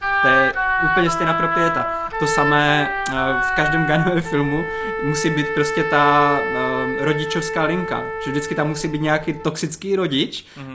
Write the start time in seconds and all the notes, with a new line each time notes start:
0.00 G4
0.54 F#4
1.05 E4
2.11 A4
2.65 G4
3.14 F#4
4.24 A4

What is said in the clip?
To je úplně stejná proprieta. To samé uh, v každém Gunnovém filmu musí být prostě ta uh, rodičovská linka. Že vždycky tam musí být nějaký toxický rodič, mm-hmm.